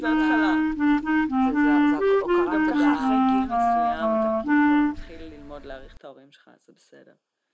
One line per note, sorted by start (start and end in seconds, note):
0.00 0.74 D#4
0.75 1.00 D4
1.02 1.27 D#4
1.27 1.51 C4
1.51 1.98 D4
1.98 2.22 G4
2.25 2.47 F4
2.47 2.71 D#4
2.71 2.96 D4
2.98 3.47 C4
3.47 3.96 A#3
3.96 4.44 A3
4.44 4.93 D4